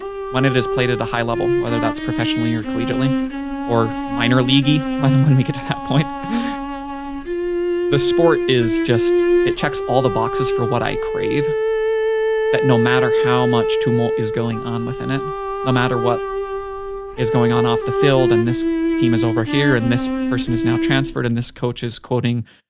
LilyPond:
\new Staff \with { instrumentName = "viola" } { \time 4/4 \tempo 4 = 91 g'2 f'8 d'8 dis'4 | c'4 cis'2 c'4 | cis'2. f'4~ | f'4 e'8 f'4 g'4.~ |
g'8 a'2.~ a'8~ | a'2 g'2~ | g'2 a'4 g'8 f'8 | e'4. d'8 c'4 e'4 | }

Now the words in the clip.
when it is played at a high level, whether that's professionally or collegiately or minor leaguey when, when we get to that point, the sport is just, it checks all the boxes for what I crave. That no matter how much tumult is going on within it, no matter what is going on off the field, and this team is over here, and this person is now transferred, and this coach is quoting